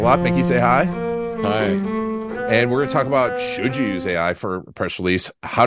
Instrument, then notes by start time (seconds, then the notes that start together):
double bass
0.00 F3
0.92 A#3
1.36 A3
1.62 G3
1.85 A3
2.34 B3
2.79 C4
3.20 B3
3.68 C4